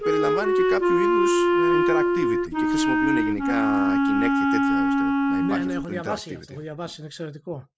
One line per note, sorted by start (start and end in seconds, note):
0.00 0.41 G#4
0.41 0.79 F#4
0.79 2.46 F4
2.52 3.35 D#4
3.36 5.85 C#4